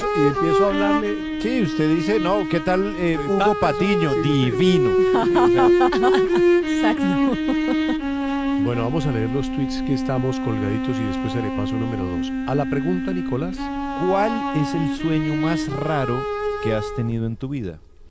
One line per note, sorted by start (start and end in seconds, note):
0.00 0.34 G#4
0.34 0.69 G4
0.70 1.02 D4
1.02 3.11 D#4
3.13 4.51 G#4
4.51 5.21 F#4
5.22 5.91 F4
5.91 6.26 F#4
6.28 6.62 F4
6.62 6.95 D#4
6.95 7.30 C#4
7.31 7.99 D#4
7.99 8.69 C#4
8.72 13.57 C4
13.57 14.97 C#4
14.99 15.68 D#4
15.68 17.08 G#4